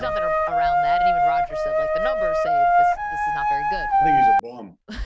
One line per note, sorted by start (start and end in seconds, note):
0.00 0.49 D#5
0.49 1.47 F5
1.48 2.45 D#5
2.45 2.94 F5
2.96 3.90 G#5
3.90 4.39 G5